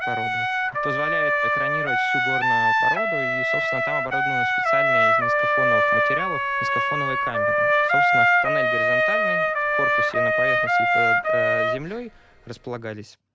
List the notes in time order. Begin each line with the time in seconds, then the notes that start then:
0.00 F#5
0.74 D5
1.86 F#5
2.41 A5
2.95 E5
4.10 F#5
4.65 E5
5.21 D5
6.18 C#5
7.33 D5
7.89 F5
8.44 D#5
9.54 D5
10.13 D#5
10.66 F5
11.23 D#5